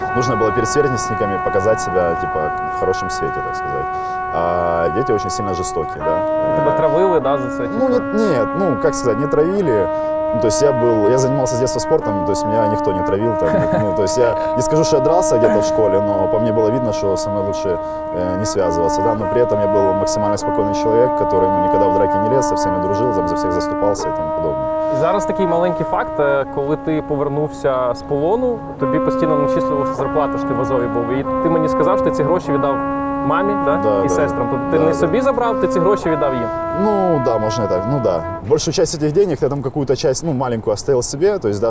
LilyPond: \new Staff \with { instrumentName = "trombone" } { \time 4/4 \tempo 4 = 50 fis'1~ | fis'4 dis'4 cis'2 | dis'2 d'4 dis'4~ | dis'2.~ dis'8 d'8 |
dis'4 d'2. | dis'2 cis'2 | c'4 cis'4 c'4 cis'4~ | cis'4. c'8 e'2 | }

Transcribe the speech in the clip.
нужно было перед сверстниками показать себя, типа, в хорошем свете, так сказать. А дети очень сильно жестокие, да. І тебе Э, травили да, за це? ну, типа? нет, нет, ну, как сказать, не травили. Ну, то есть я был, я занимался с детства спортом, то есть меня никто не травил там, ну, то есть я не скажу, что я дрался где-то в школе, но по мне было видно, что со мной лучше э, не связываться, да, но при этом я был максимально спокойный человек, который, ну, никогда в драке не лез, со всеми дружил, там, за всех заступался и тому подобное. І зараз такий маленький факт, е, коли ти повернувся з полону, тобі постійно начислювалася зарплата, що ти в Азові був. І ти мені сказав, що ти ці гроші віддав мамі да? Да, і да, сестрам. да. Тобто ти Да, не да. собі забрав, ти ці гроші віддав їм. Ну, да, можно и так, ну да. Большую часть этих денег я там какую-то часть, ну, маленькую оставил себе, то есть, да,